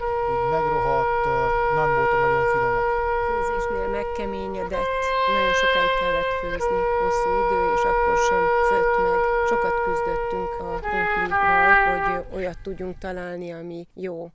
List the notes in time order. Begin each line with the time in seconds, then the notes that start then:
0.00 A#4
4.72 C5
6.59 A#4
10.82 G#4
11.30 G4